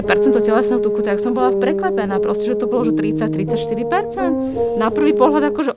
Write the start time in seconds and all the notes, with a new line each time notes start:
0.02 G#3
1.37 G3
2.08 G#3
2.77 D#3
3.47 A#3
4.18 C4
4.55 A#3
4.89 G#3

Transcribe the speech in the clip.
percento telesného tuku, tak som bola prekvapená. Proste, že to bolo že 30-34%. Na prvý pohľad akože